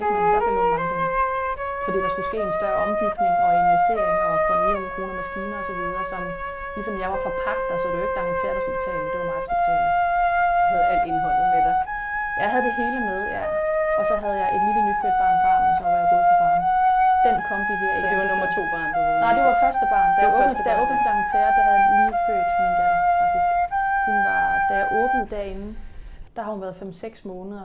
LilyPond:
\new Staff \with { instrumentName = "flute" } { \time 4/4 \tempo 4 = 76 gis'8 ais'8 c''4 cis''4 dis''4 | f''4 dis''4 cis''2~ | cis''4 c''2. | f''2 fis''4 gis''4~ |
gis''4 dis''4 gis''4 fis''4 | f''4 fis''4 gis''2 | f''4 g''4 gis''4 g''4 | f''2 g''2 | }